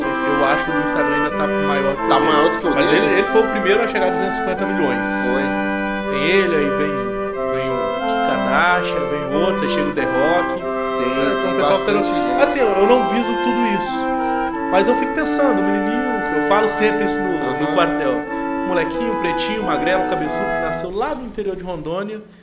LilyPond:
<<
  \new Staff \with { instrumentName = "flute" } { \time 4/4 \tempo 4 = 92 c''4 d''2 c''4 | d''4 e''4 fis''4 g''4~ | g''4~ g''16 d''2 e''8.~ | e''16 f''8 e''8 d''2 c''8.~ |
c''16 e''2 f''4 g''8.~ | g''16 a''4 g''4 a''4 fis''8.~ | fis''1 | a''4 gis''4 fis''4 e''4 | }
  \new Staff \with { instrumentName = "oboe" } { \time 4/4 g'4. a'8 b'4 a'4 | g'2 a'4 b'4~ | b'2.~ b'16 c''8.~ | c''2~ c''16 b'4 g'8.~ |
g'16 c''2~ c''8 b'8 c''8.~ | c''4.~ c''16 ais'8 a'4.~ a'16~ | a'1~ | a'4 b'4. a'8 gis'4 | }
  \new Staff \with { instrumentName = "clarinet" } { \time 4/4 e'4 d'4 g'4 e'4 | d'4 c'2 d'4~ | d'4~ d'16 g'2~ g'8.~ | g'16 c'4 a'4 g'8 f'8 e'8.~ |
e'16 g'2 f'4 g'8.~ | g'16 f'4 e'2 d'8.~ | d'1 | e'2 dis'4 b4 | }
  \new Staff \with { instrumentName = "bassoon" } { \time 4/4 c'4 b4 g4 a4 | b4 c'4 a4 g4~ | g2.~ g16 c'8 b16~ | b16 a8 g8 f4 g4 c8.~ |
c16 c'2 d'4 e'8.~ | e'16 f'4 c'4 cis'4 d'8.~ | d'4 d2 d'4 | cis'4 b4 b,4 e4 | }
>>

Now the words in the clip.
sei se- eu acho que o do Instagram ainda tá maior do que Tá o dele. maior do que o Mas dele? ele, ele foi o primeiro a chegar a 250 milhões. Foi. Tem ele, aí vem, vem o Kikadasha, vem outros, aí chega o The Rock. Tem, É, tem o pessoal que tá- bastante gente. Assim, eu, eu não viso tudo isso. Mas eu fico pensando, o menininho, eu falo sempre isso no, no Aham. quartel. Molequinho, pretinho, magrelo, cabeçudo, que nasceu lá no interior de Rondônia.